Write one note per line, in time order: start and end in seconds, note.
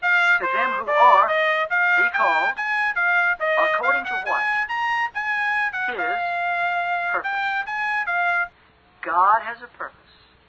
0.02 0.42 F5
0.42 0.84 C5
0.86 1.27 D5
1.27 1.69 D#5
1.70 2.12 F5
2.12 2.55 G5
2.56 2.95 G#5
2.95 3.38 F5
3.39 3.82 D#5
3.82 4.03 F5
4.04 4.25 F#5
4.25 4.68 G#5
4.68 5.11 A#5
5.14 5.72 G#5
5.72 5.93 F#5
5.97 7.23 F5
7.23 7.65 G5
7.66 8.05 G#5
8.05 8.48 F5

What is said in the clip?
to them who are the called, according to what? His purpose. God has a purpose.